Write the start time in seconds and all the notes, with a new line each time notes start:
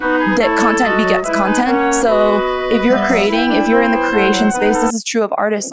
0.00 B3 D#4 F#4 B4
0.19 G#4
0.38 A3 E4 A4 C#5
0.82 G#3 F#4 D#5
1.01 F#3
1.22 G#3 E4 B4 E5
1.42 D#4 G#5
1.62 A#3 C#4 C#5 F#5
2.04 B3 F#4 B4 D#5
2.87 G3 B3 E5
3.08 F#3
3.27 E4 G5
3.48 D4
3.70 C4 C5
3.91 B3
4.10 A3 F#5
4.30 F#3
4.52 B3 D#4 B4
4.73 A4